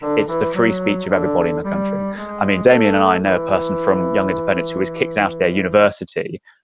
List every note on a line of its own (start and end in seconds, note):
0.01 0.27 D3
0.27 0.54 E3
0.54 1.07 F#3
1.08 1.62 D3
1.63 2.16 G3
2.16 2.67 G#3
2.67 3.21 A3
3.22 5.90 E3